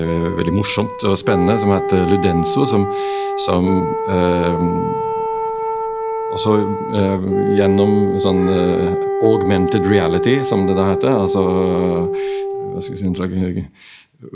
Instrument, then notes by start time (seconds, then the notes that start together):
saxophone
0.00 B4
1.19 G4
3.60 A4
7.23 G4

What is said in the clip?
veldig, morsomt og spennende, som heter Ludenso, som, som eh, også eh, gjennom sånn eh, augmented reality, som det da heter, altså hva skal jeg si,